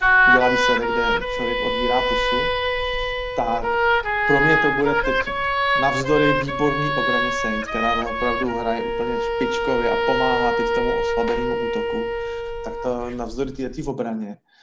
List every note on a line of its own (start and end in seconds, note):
0.00 0.39 F#4
0.39 0.79 B4
0.81 1.20 A#4
1.20 3.62 B4
3.63 4.03 A#4
4.03 4.84 G#4
4.84 5.03 A#4
5.03 5.23 C5
5.25 6.03 C#5
6.03 6.44 C5
6.47 7.66 C#5
7.66 8.05 D#5
8.05 8.45 C#5
8.47 12.90 A#4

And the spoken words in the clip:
udělá výsledek, kde člověk odvírá pusu, tak pro mě to bude teď navzdory výborný obraně Saints, která opravdu hraje úplně špičkově a pomáhá teď tomu oslabenému útoku, tak to navzdory té obraně,